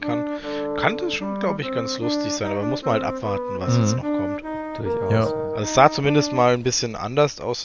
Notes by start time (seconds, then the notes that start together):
0.00 D4
0.41 D3
1.19 G3
1.61 C4
2.00 D4
2.42 D#4
2.60 D4
2.82 C4
3.21 B3
3.60 C4
4.00 D4
4.42 D#4
4.83 A#3
5.20 D#3
5.61 D#4
6.04 D4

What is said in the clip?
kann, kann das schon, glaube ich, ganz lustig sein, aber muss man halt abwarten, was mhm. jetzt noch kommt. Durchaus. Ja. Also es sah zumindest mal ein bisschen anders aus